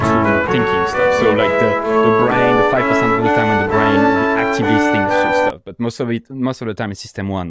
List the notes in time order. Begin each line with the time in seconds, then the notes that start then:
0.00 A3 C#4 E4 A4
0.22 G#3 B4
0.45 F#3 F#4 A4 C#5
0.93 B3 B4 D5
1.17 A3
1.37 G#3 E4 E5
1.83 A3 A4 C#5
2.28 B3 D4 G#4 D5
2.75 C#4 E4 A4 E5
3.20 D4 F#5
3.69 C#4 E4 A5
3.94 D4
4.14 E4
4.38 G5
4.61 D4 F#5
5.05 B3 B4 G5